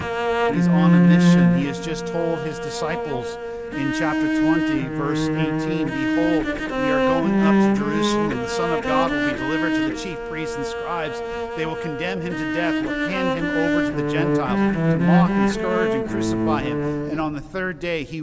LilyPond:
\new Staff \with { instrumentName = "cello" } { \time 4/4 \tempo 4 = 112 ais4 f2 ais4~ | ais2. dis'4~ | dis'4 dis2 dis'4 | d'16 dis'16 c'4 g4 gis4 ais8~ |
ais8 c'8 d'8 dis'4 ais4.~ | ais2. dis'4 | d'8 c'8 d'4 d4 g8 e8 | f8 g8 a4 a,4 d4 | }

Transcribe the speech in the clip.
He's on a mission. He has just told his disciples in chapter 20, verse 18 Behold, we are going up to Jerusalem. The Son of God will be delivered to the chief priests and scribes. They will condemn him to death, will hand him over to the Gentiles to mock and scourge and crucify him. And on the third day, he